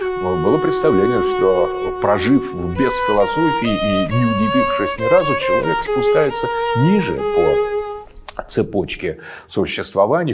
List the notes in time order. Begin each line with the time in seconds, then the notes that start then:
0.00 F#4
2.75 B4
3.20 A#4
3.64 D#5
4.09 C#5
4.98 C5
5.20 C#5
5.40 C5
5.62 A#4
5.86 G#4
6.29 A#4
7.16 G#4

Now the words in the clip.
было представление, что прожив без философии и не удивившись ни разу, человек спускается ниже по цепочки существования.